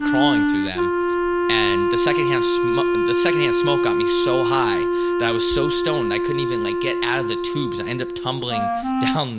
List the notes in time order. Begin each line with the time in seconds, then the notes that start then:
0.00 D4
0.74 F4
8.48 A#3
8.82 C4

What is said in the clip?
crawling through them. And the secondhand sm- the secondhand smoke got me so high that I was so stoned I couldn't even like get out of the tubes. I ended up tumbling down